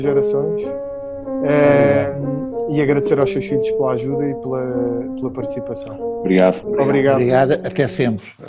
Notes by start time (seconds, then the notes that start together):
0.02 G#3
0.63 C#4
1.24 C4
1.89 C#4
2.22 C4
2.52 A#3
2.86 G#3
3.18 G3
3.48 A3
4.09 A#3
4.71 C4
5.38 C#4
5.98 A#3
6.63 G#3
7.26 F#3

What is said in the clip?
gerações. Uh, e agradecer aos seus filhos pela ajuda e pela, pela participação. Obrigado. Obrigado. Obrigado. Até sempre.